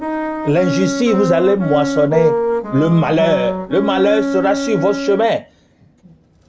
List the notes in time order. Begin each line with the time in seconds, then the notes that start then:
0.00 D#4
0.53 C#4
1.04 C4
1.58 C#4
2.10 A#3
2.62 G#3
3.16 F#3
3.67 C#4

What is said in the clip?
l'injustice, vous allez moissonner le malheur. Le malheur sera sur votre chemin.